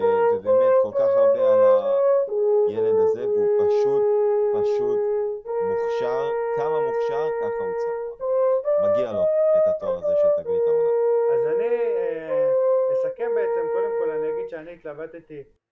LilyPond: \new Staff \with { instrumentName = "horn" } { \time 4/4 \tempo 4 = 132 ais'4 c''4 cis''4 c''4 | cis''4 gis'4 a'4 gis'4~ | gis'1 | ais'1~ |
ais'2 c''4 d''4 | dis''4. d''16 c''16 d''4 ais'4~ | ais'2. c''4~ | c''4 ais'2. | }